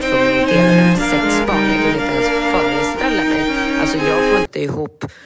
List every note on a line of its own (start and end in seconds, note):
0.00 0.50 C4
0.00 0.95 D#4
0.00 0.99 C5
0.00 0.46 G5
0.46 0.98 F3
0.46 0.96 G#5
0.95 1.23 A#3
0.95 1.44 D4
0.95 3.97 A#4
0.95 1.46 F5
1.23 1.47 G#3
1.46 1.73 G3
1.46 1.98 D#4
1.46 1.96 G5
1.76 1.95 G#3
1.95 2.94 A#3
1.95 2.97 D4
1.95 2.97 F5
2.97 4.45 D#4
2.97 3.47 D#4
2.97 3.96 G5
3.47 3.95 C#4
3.95 4.45 C4
3.95 4.45 G#4
3.95 4.45 G#5